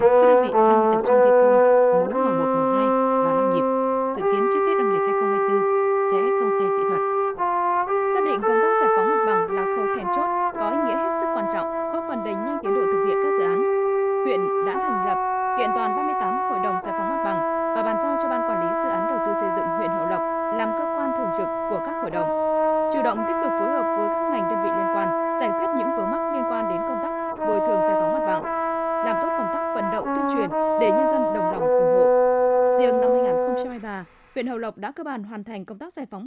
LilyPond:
\new Staff \with { instrumentName = "trombone" } { \time 4/4 \tempo 4 = 57 b8 a8 b4 c'2 | g'2. f'8 g'8 | a'4 g'8 f'8 e'2 | g'2 fis'2 |
e'1~ | e'4 dis'4 e'2~ | e'2 dis'4 e'4~ | e'8 cis'8 dis'4 b2 | }